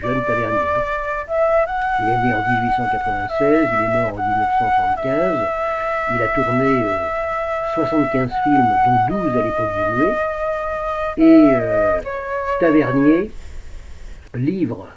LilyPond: \new Staff \with { instrumentName = "flute" } { \time 4/4 \tempo 4 = 145 d''2. e''4 | fis''1 | e''2 fis''2 | e''1~ |
e''1 | fis''2 dis''2~ | dis''2. e''4 | dis''4 cis''2. | }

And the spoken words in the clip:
jeune tavernier. Hein. Il est né en 1896, il est mort en 1975. Il a tourné 75 euh, films, dont 12 à l'époque du muet. Et euh, Tavernier livre